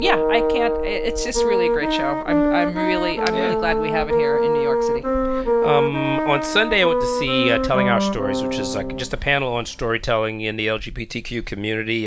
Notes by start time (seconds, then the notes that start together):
0.00 D#3
1.33 A#3
1.80 D#4
2.26 D4
2.74 D#4
3.15 A3
4.08 A#3
5.02 C4
5.44 A#3
5.92 D#4
6.80 B3
7.25 C4
7.73 G3
8.16 C3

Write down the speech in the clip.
yeah i can't it's just really a great show i'm i'm really i'm Yeah. really glad we have it here in new york city Um, on Sunday, I went to see uh, Telling Our Stories, which is like just a panel on storytelling in the LGBTQ community.